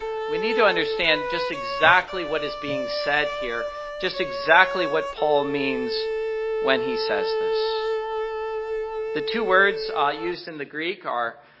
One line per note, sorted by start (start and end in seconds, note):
0.00 1.03 A4
1.03 1.52 B4
1.52 2.04 C#5
2.07 4.13 D5
4.13 5.16 C#5
5.16 10.33 A4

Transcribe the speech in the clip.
We need to understand just exactly what is being said here just exactly what Paul means when he says this. The two words uh, used in the Greek are